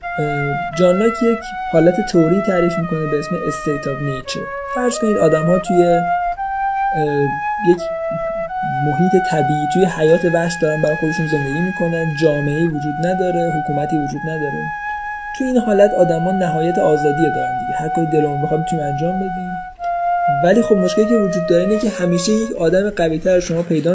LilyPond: \new Staff \with { instrumentName = "flute" } { \time 4/4 \tempo 4 = 85 f''4 e''4 fis''4 e''4 | dis''2 cis''4 dis''4 | f''4 g''4 gis''4 e''4 | fis''2 gis''2~ |
gis''2 fis''2 | gis''2 fis''2~ | fis''1 | f''4 dis''2 cis''4 | }